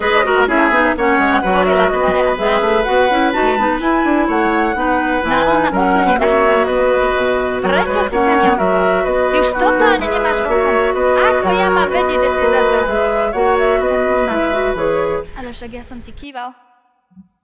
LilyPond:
<<
  \new Staff \with { instrumentName = "flute" } { \time 4/4 \tempo 4 = 126 dis''4 e''4 fis''4. e''8 | dis''4 e''4 fis''4 a''4 | gis''4 fis''2 gis''4 | fis''4 e''4 dis''2 |
cis''4 fis''4 e''4 dis''4 | b'4 e''2 dis''4 | cis''4 dis''2 e''4 | fis''8 e''8 dis''4 e''4 cis''4 | }
  \new Staff \with { instrumentName = "oboe" } { \time 4/4 b'8 ais'8 gis'4 cis''4 b'8 ais'8 | b'1~ | b'4 cis''4 b'2 | ais'8. b'16 cis''4 b'2 |
ais'8 b'8 cis''4 ais'4 b'4 | fis'4 b'4 cis''4 b'4 | ais'4 b'2. | cis''4 b'2. | }
  \new Staff \with { instrumentName = "clarinet" } { \time 4/4 gis'8 fis'8 e'8 dis'8 cis'4 fis'4~ | fis'4 gis'4 fis'8 e'8 fis'8 dis'8 | e'2 dis'4 e'8 dis'8 | cis'4 fis'2.~ |
fis'4 cis'4 fis'2 | dis'4 gis'4 fis'2~ | fis'2. gis'4 | fis'2 e'8 fis'8 gis'4 | }
  \new Staff \with { instrumentName = "bassoon" } { \time 4/4 gis4 cis'8 b8 ais8 gis8 fis4 | b4 gis8 a8 b8 cis'8 dis'8 b8 | e'8 d'8 a4 b4 e4 | fis4 ais4 b4 b,4 |
fis8 gis8 ais4 fis4 b4~ | b8 ais8 gis4 ais4 b4 | fis4 b4 ais4 gis4 | ais4 b4 gis4 e4 | }
>>